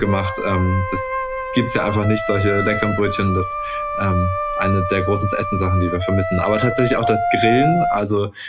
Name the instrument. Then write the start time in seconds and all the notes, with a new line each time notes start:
flute
0.03 C5
2.01 E5
3.03 D5
5.99 E5
7.00 F5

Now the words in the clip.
gemacht. Ähm, das gibt's ja einfach nicht, solche leckeren Brötchen. Das ähm, eine der großen Essensachen, die wir vermissen. Aber tatsächlich auch das Grillen, also